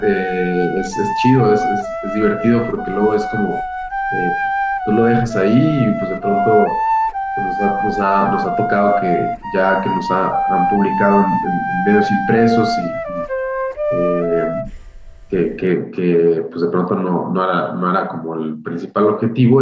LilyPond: \new Staff \with { instrumentName = "flute" } { \time 4/4 \tempo 4 = 131 fis''2 a''4 fis''4 | e''2 fis''2~ | fis''8 g''2 fis''4 e''8~ | e''4. f''4 a''4 g''8~ |
g''4. a''8 g''8 f''4.~ | f''8 ais''2 g''4 a''8~ | a''4 g''2 f''4 | e''8 d''8 c''4 d''4 e''4 | }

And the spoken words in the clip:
Eh, es, es, chido, es, es, divertido porque luego es como, eh, tú lo dejas ahí y pues de pronto pues nos, ha, nos, ha, nos, ha, tocado que ya que nos ha, han publicado en, medios impresos y, eh, que, que, que, pues de pronto no, no, era, no era como el principal objetivo